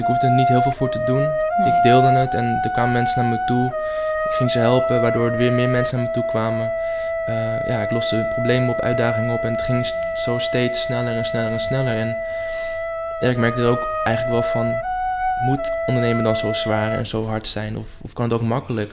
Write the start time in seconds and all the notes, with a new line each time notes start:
0.00 F5
0.77 D#5
1.49 F5
2.24 F#5
3.70 D#5
4.44 E5
5.17 D#5
5.94 E5
13.33 D#5
14.07 E5
14.82 F#5
15.56 E5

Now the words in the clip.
Ik hoefde er niet heel veel voor te doen. Nee. Ik deelde het en er kwamen mensen naar me toe. Ik ging ze helpen, waardoor er weer meer mensen naar me toe kwamen. Eh, ja, ik loste problemen op, uitdagingen op en het ging zo steeds sneller en sneller en sneller. En ja, ik merkte er ook eigenlijk wel van, moet ondernemen dan zo zwaar en zo hard zijn? Of, of kan het ook makkelijk?